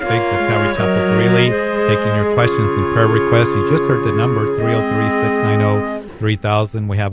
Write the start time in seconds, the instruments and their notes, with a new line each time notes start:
0.00 cello A#3, clarinet F4 C#5, trumpet F5
0.38 cello G#3
0.76 cello F#3, clarinet A#4, trumpet D#5
1.46 cello G#3, clarinet G#4 C5
2.20 clarinet G#4
2.39 cello C#3, clarinet F4, trumpet C#5
4.57 cello G#3, clarinet C4, trumpet D#5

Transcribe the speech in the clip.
Figs of Calvary Chapel Greeley, taking your questions and prayer requests. You just heard the number 303 690 3000. We have